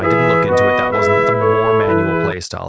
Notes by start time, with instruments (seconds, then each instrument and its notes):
0.00 tuba E3, trombone G#4, horn B4, trumpet E5
0.47 tuba B3, trombone F#4, trumpet D#5
0.91 tuba G#3, trombone E4, trumpet E5
1.39 tuba A3, trumpet C#5
1.60 horn A4
1.87 tuba E3, trumpet B4
2.09 horn G#4